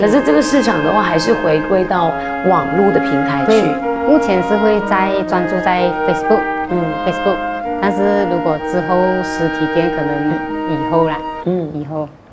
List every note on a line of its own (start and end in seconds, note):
0.00 1.93 G#3
0.00 1.92 D#4
0.00 1.90 C5
0.00 1.90 G#5
1.90 2.89 C#3
1.90 4.80 C#4
1.90 3.81 G#4
1.90 4.76 F5
2.89 3.36 C#4
3.36 3.82 C4
3.81 4.30 A#3
3.81 5.24 A#4
4.31 4.78 G#3
4.78 5.24 G3
4.78 7.62 D#4
4.78 5.73 D#5
5.24 5.72 F3
5.24 5.76 G#4
5.74 6.68 D#3
5.74 6.21 A#4
5.74 6.67 G5
6.21 6.67 G4
6.67 7.62 G#3
6.67 7.63 C5
6.67 8.58 F5
7.62 8.58 A#3
7.62 8.57 D4
7.62 11.44 A#4
8.57 10.49 D#3
8.57 11.42 D#4
8.57 10.48 G5
10.48 11.44 D#4
10.48 11.43 A#5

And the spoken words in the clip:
可是这个市场的话，还是回归到网络的平台去。，目前是会在专注在 Facebook，嗯。Facebook，但是如果之后实体店可能以后啦，嗯，以后。